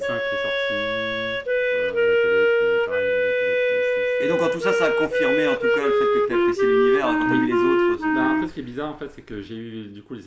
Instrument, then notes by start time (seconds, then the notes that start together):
clarinet
0.00 C#5
1.45 B4
1.93 A#4
2.88 B4
4.60 A#4
5.10 B4
5.60 A#4
5.80 G#4
6.29 F4
6.56 G4
7.02 D#4
7.48 F4
7.98 D#4